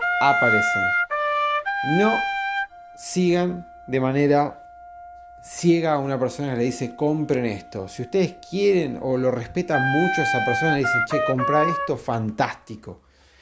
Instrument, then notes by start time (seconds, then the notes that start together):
trumpet
0.00 F5
1.10 D5
1.65 G5
2.68 F5
9.72 G5
10.82 F5
11.10 D#5
11.38 C#5